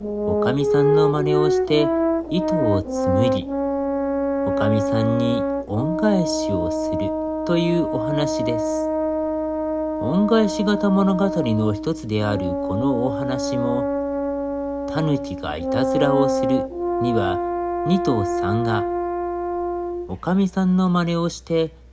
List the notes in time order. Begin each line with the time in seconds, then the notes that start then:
0.00 G#3
0.56 G#4
1.15 F#4
1.67 E4
2.26 D#4
2.85 C4
3.40 C#4
5.67 D#4
12.19 C#4
15.57 C4
16.70 F4